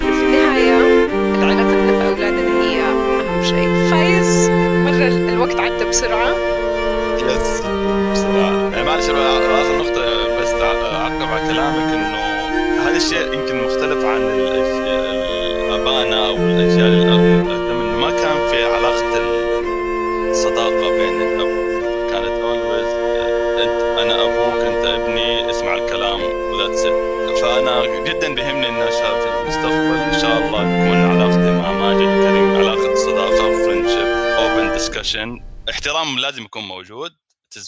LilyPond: <<
  \new Staff \with { instrumentName = "violin" } { \time 4/4 \tempo 4 = 55 g'8 a'8 ais'4 c''2~ | c''4 d''2 dis''4 | f''4 d''4 g''2 | dis''1 |
d''2 c''2 | d''1 | c''2 d''4 g''4 | f''8 dis''8 d''4 c''4 g''4 | }
  \new Staff \with { instrumentName = "violin" } { \time 4/4 dis'8 f'8 g'4 f'8 g'8 a'4~ | a'4 ais'2. | c''4 ais'2. | c''2. a'4 |
ais'2 c''2 | ais'1 | c''2 ais'2 | a'4 ais'4 c''4 d''4 | }
  \new Staff \with { instrumentName = "viola" } { \time 4/4 c'4 d'4 c'4 f'4~ | f'2. g'4 | f'2 dis'4. f'8 | g'2 f'2~ |
f'1~ | f'1~ | f'2. dis'8 d'8 | c'4 g'4. f'4 e'8 | }
  \new Staff \with { instrumentName = "cello" } { \time 4/4 c'4 g4 a4 f4~ | f4 ais4 a4 g4 | a4 ais4 dis4 dis'4 | c'2 a4 f4 |
ais2 a2 | ais1 | a2 ais4 dis4 | f4 g4 a4 ais4 | }
>>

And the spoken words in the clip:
انه في النهاية علاقتنا بأولادنا هي أهم شيء. فايز مرة الوقت عدى بسرعة. yes جدا بسرعة. يعني معلش آخر نقطة بس أعقب على كلامك إنه هذا الشيء يمكن مختلف عن. آبائنا أو الأجيال الأقدم إنه ما كان في علاقة الصداقة بين الأب والطفل كانت always آه، أنت أنا أبوك أنت ابني اسمع الكلام و that's it فأنا جدا بيهمني إن في المستقبل إن شاء الله تكون علاقتي مع ماجد وكريم علاقة صداقه friendship open discussion احترام لازم يكون موجود